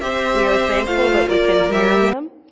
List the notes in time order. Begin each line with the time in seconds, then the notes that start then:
0.00 C4 G4 C5 E5
0.86 A3 F4 F5
1.27 A#3 A#4 D5
1.70 G3 G4 E5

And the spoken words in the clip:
We are thankful that we can hear Him